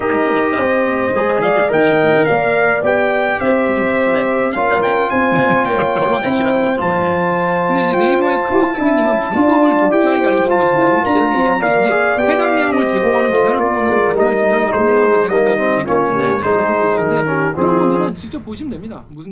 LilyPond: <<
  \new Staff \with { instrumentName = "trumpet" } { \time 4/4 \tempo 4 = 106 dis''2~ dis''8 f''8 g''4 | f''4 g''4 e''2 | f''8 g''8 gis''4 g''2 | a''2 g''8 a''4.~ |
a''4. g''4 a''4 ais''8~ | ais''8 f''4 g''8 f''8 dis''4. | d''4 dis''4 c''4 dis''4 | cis''4 c''4 ais'4 gis'4 | }
  \new Staff \with { instrumentName = "horn" } { \time 4/4 ais'4 c''4. d''8 dis''4 | d''2 c''2 | ais'4 c''4 cis''4 c''4~ | c''2.~ c''8 e''8~ |
e''8 d''4. c''4. ais'8 | c''8 d''2 c''4. | ais'2 gis'4 dis'4 | f'8 g'8 gis'4. g'8 f'4 | }
  \new Staff \with { instrumentName = "trombone" } { \time 4/4 g'2 gis'4 ais'4~ | ais'4 g'2. | f'2. e'4 | f'2.~ f'8 e'8~ |
e'8 f'4 g'4 f'4.~ | f'8 ais'8 gis'8 g'2 f'8~ | f'4 dis'2 ais8 c'8 | cis'4 dis'4. cis'8 c'4 | }
  \new Staff \with { instrumentName = "tuba" } { \time 4/4 dis'4 c'4 gis4 dis4 | ais4 b4 c'2 | cis'4 c'4 ais4 c'4 | f2 f'4 e'8 d'8 |
cis'8 d'4 e'4 f'8 e'8 d'8 | c'8 ais4 b4 c'8 ais8 a8 | ais8 gis8 g4 gis4 g4 | ais4 gis4 dis4 f4 | }
>>